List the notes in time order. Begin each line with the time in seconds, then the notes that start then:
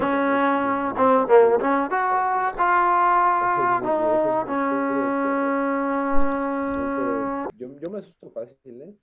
0.00 C#4
0.97 C4
1.27 A#3
1.60 C#4
1.90 F#4
2.58 F4
3.82 D#4
4.46 C#4